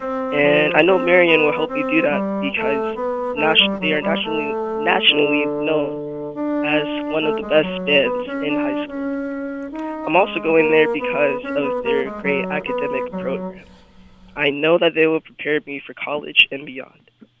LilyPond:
\new Staff \with { instrumentName = "bassoon" } { \time 4/4 \tempo 4 = 142 c'4 f4 c'4 b4 | c'4 g4 a4 b4 | a8 g8 fis8 g8 a2 | d2. d'4~ |
d'4 a8 gis8 fis4 b8 cis'8 | d'4 cis'2 dis'4 | gis4 ais4 b4 cis'8 b8 | ais8 gis8 fis4 b4 fis4 | }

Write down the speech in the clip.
and I know Marian will help me do that because nat- they are nationally nationally known as one of the best bands in high school. I'm also going there because of their great academic program. I know that they will prepare me for college and beyond.